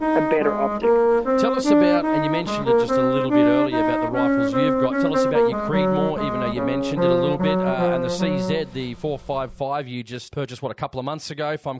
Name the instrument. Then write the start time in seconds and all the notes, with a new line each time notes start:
bassoon
0.00 D#4
0.39 G#3
0.81 A#3
1.24 C4
1.63 D4
2.01 D#4
2.46 G#3
2.64 A#3
2.87 C4
3.28 D4
3.70 D#4
4.11 C#4
4.51 C4
4.90 C#4
5.12 C4
5.33 A#3
5.50 G#3
5.71 F#3
6.16 G#3
6.54 C#3
6.96 F3
7.38 F#3
7.77 F3
8.18 F#3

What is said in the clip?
a better optic. Tell us about, and you mentioned it just a little bit earlier about the rifles you've got. Tell us about your Creedmoor, even though you mentioned it a little bit, uh, and the CZ, the 455 you just purchased, what, a couple of months ago, if I'm